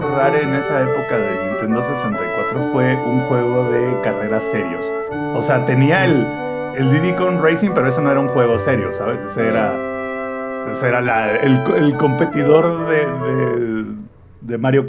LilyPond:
<<
  \new Staff \with { instrumentName = "trumpet" } { \time 4/4 \tempo 4 = 141 fis''2 e''2 | d''4 e''4 fis''2~ | fis''4 e''2. | fis''1~ |
fis''2 d''2~ | d''2 e''2~ | e''2 g''2 | fis''4 e''4 d''4 cis''4 | }
  \new Staff \with { instrumentName = "horn" } { \time 4/4 a'4 d''4. cis''4. | b'4 a'2. | b'2 a'2~ | a'2. b'4 |
cis''2 b'2~ | b'2 c''2~ | c''2 a'2~ | a'4 b'4 a'8 gis'8 a'4 | }
  \new Staff \with { instrumentName = "trombone" } { \time 4/4 fis'8 g'8 a'2~ a'8 g'8 | fis'4 e'4 d'2~ | d'2 cis'2 | d'1 |
cis'2 fis'2 | g'1~ | g'2 e'2 | d'4 b4 e'2 | }
  \new Staff \with { instrumentName = "tuba" } { \time 4/4 d8 e8 fis8 g8 a4 fis4 | b4 cis'4 d'4. cis'8 | b8 a8 g4 a2 | d2 d'4 b4 |
ais2 b2 | g,4 g4 c'2~ | c'2 cis'2 | d'4 gis4 e4 a4 | }
>>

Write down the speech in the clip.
Rare en esa época del Nintendo 64 fue un juego de carreras serios. O sea, tenía el, el Diddy Kong Racing, pero eso no era un juego serio, ¿sabes? Ese era, ese era la- el, co- el competidor de, de, de Mario